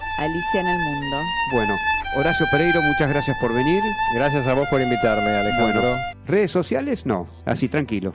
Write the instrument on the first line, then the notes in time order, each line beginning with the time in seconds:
violin
0.00 A5
1.01 A#5
1.50 A5
2.04 G5
3.06 A5
4.61 F5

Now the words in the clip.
Alicia en el Mundo. Bueno, Horacio Pereiro, muchas gracias por venir. Gracias a vos por invitarme, Alejandro. Bueno, redes sociales, no, así tranquilo.